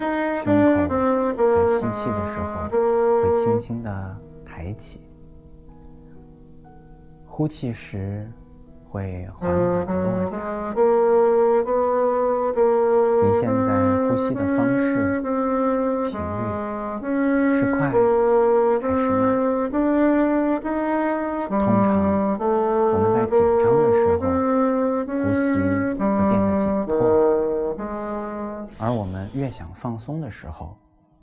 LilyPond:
\new Staff \with { instrumentName = "bassoon" } { \time 4/4 \tempo 4 = 67 dis'8 d'8 c'8 ais8 gis4 ais4 | dis1~ | dis2~ dis8 f8 fis8 gis8 | ais4 b4 ais4 c'4 |
cis'4 c'4 gis4 cis'4 | ais4 c'4 d'4 dis'4 | g4 a4 ais4 c'4 | cis'4 g4 dis4 gis4 | }